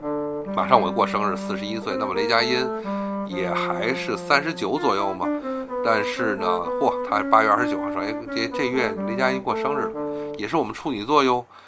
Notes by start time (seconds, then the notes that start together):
0.00 D3
0.44 G3
1.87 C4
2.13 A#3
2.35 A3
2.83 G3
3.29 F3
4.74 F4
4.94 E4
5.21 D4
5.41 C4
5.67 B3
6.15 C4
6.36 A3
6.62 B3
7.08 C#4
7.53 D4
8.25 C#4
8.50 B3
8.72 A3
8.95 G3
9.47 A3
9.92 D3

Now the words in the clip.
马上我过生日，四十一岁。那么雷佳音也还是三十九左右嘛？但是呢，嚯，他八月二十九号说，哎，这这月雷佳音过生日了，也是我们处女座哟。